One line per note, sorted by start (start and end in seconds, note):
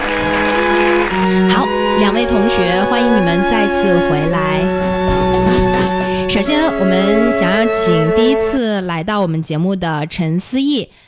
0.00 1.09 G#3
0.00 0.55 D#4
0.00 1.08 B4
0.00 1.07 G#5
0.55 1.08 F4
1.08 1.61 F#3
1.08 3.22 F#4
1.08 1.63 A#4
1.08 2.14 A#5
1.61 2.15 G#3
1.61 2.13 B4
2.13 2.69 A#3
2.13 8.56 C#5
2.13 4.28 G#5
2.70 3.23 B3
3.23 4.30 C#4
3.23 4.30 F4
4.31 6.44 F#3
4.31 6.45 F#4
4.31 6.45 A5
6.44 7.51 C#4
6.44 7.51 G#4
6.44 8.58 E5
7.51 8.58 A3
7.51 8.58 A4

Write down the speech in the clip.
好，两位同学，欢迎你们再次回来。首先，我们想要请第一次来到我们节目的陈思义